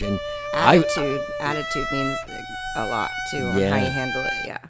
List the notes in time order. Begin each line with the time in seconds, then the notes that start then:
0.01 D5
1.48 E5
2.27 F#5
3.73 G5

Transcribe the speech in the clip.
And Attitude. attitude means a lot too on how you handle it. Yeah.